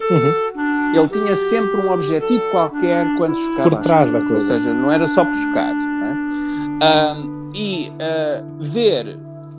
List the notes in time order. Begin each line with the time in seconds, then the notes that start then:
0.00 A4
0.54 D4
1.09 G4
2.17 A4
2.70 D4
3.24 E4
3.76 D4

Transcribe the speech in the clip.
Uhum. Ele tinha sempre um objetivo qualquer quando chocava Por as trás pessoas. da coisa. Ou seja, não era só por chocar. Não é? E ah, ver